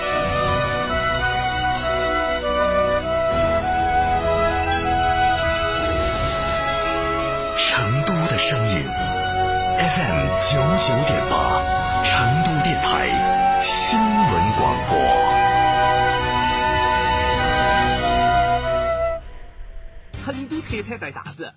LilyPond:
\new Staff \with { instrumentName = "flute" } { \time 4/4 \tempo 4 = 100 d''4. e''8 fis''4 e''4 | d''4 e''4 fis''4 e''8 fis''16 g''16 | fis''4 e''2.~ | e''2~ e''8. fis''4~ fis''16~ |
fis''8. e''2 fis''4~ fis''16~ | fis''4.~ fis''16 g''4 a''4~ a''16~ | a''8. g''2~ g''16 a''4~ | a''4 g''4 f''4 e''4 | }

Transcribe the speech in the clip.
九九点八，成都电台新闻广播。成都特产带啥子？